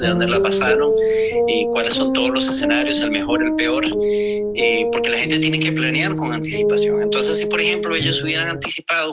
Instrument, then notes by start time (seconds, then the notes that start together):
tuba
0.01 F3
0.32 G3
0.66 A3
1.30 A#3
1.94 C4
2.61 D4
3.28 D#4
3.90 G#3
4.57 A#3
5.21 D#3
6.52 G#3
7.99 C#3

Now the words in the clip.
¿De dónde las basaron? Eh, ¿Cuáles son todos los escenarios? ¿El mejor, el peor? Eh, porque la gente tiene que planear con anticipación. Entonces, si por ejemplo ellos hubieran anticipado